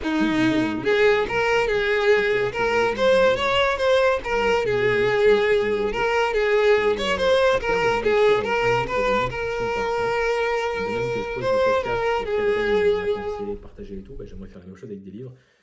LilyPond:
\new Staff \with { instrumentName = "violin" } { \time 4/4 \tempo 4 = 142 dis'2 gis'4 ais'4 | gis'2 ais'4 c''4 | cis''4 c''4 ais'4 gis'4~ | gis'2 ais'4 gis'4~ |
gis'8 cis''8 c''4 ais'4 gis'4 | ais'4 b'4 ais'2~ | ais'2. c''4 | ais'4 gis'2. | }